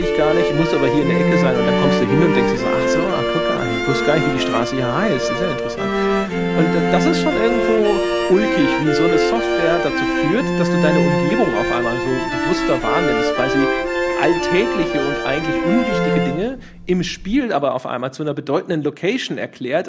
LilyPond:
<<
  \new Staff \with { instrumentName = "violin" } { \time 4/4 \tempo 4 = 117 d''2 c''4 d''4 | ais'4 c''4 d''4 f''4~ | f''8 dis''8 d''2~ d''16 e''8.~ | e''16 f''2. ais''8.~ |
ais''16 g''4 f''4 g''4.~ g''16~ | g''16 a''2~ a''16 g''8 a''4~ | a''4 f''4 g''4 a''4~ | a''4 g''4. f''4. | }
  \new Staff \with { instrumentName = "violin" } { \time 4/4 a'4 ais'4 a'2 | g'4 f'2.~ | f'2.~ f'16 g'8.~ | g'16 a'2 c''4 d''8.~ |
d''16 c''8 ais'8 a'4 d''4 c''8.~ | c''1 | e''4 d''4. c''4. | d''2 c''2 | }
  \new Staff \with { instrumentName = "viola" } { \time 4/4 f'2. d'4~ | d'4 c'4 ais4 c'8 ais8 | c'4 ais2.~ | ais16 c'2 f'4.~ f'16~ |
f'16 e'4 f'2 e'8.~ | e'16 f'2.~ f'8. | e'4 a'4 g'4 f'4~ | f'2 e'4 a'4 | }
  \new Staff \with { instrumentName = "cello" } { \time 4/4 d'8 c'8 ais4 f4 fis4 | g4 a4 ais4 a4~ | a4 ais2~ ais16 g8.~ | g16 f2 a4 ais8.~ |
ais16 c'4 d'8 c'8 ais4 c'8.~ | c'16 f4.~ f16 f'4. e'8 | d'8 cis'8 d'4 e'4 f'8 e'8 | d'8 c'8 ais4 c'4 f4 | }
>>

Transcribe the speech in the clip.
ich gar nicht, muss aber hier in der Ecke sein und dann kommst du hin und denkst so, ach so, ach guck mal, ich wusste gar nicht, wie die Straße hier heißt. Das ist ja interessant. Und das ist schon irgendwo ulkig, wie so eine Software dazu führt, dass du deine Umgebung auf einmal so bewusster wahrnimmst, weil sie alltägliche und eigentlich unwichtige Dinge im Spiel aber auf einmal zu einer bedeutenden Location erklärt